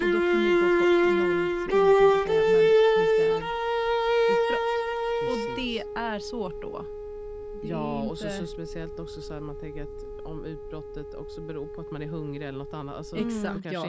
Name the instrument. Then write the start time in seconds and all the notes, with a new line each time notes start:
violin
0.00 F4
1.70 G4
2.27 A4
3.40 A#4
5.64 G#4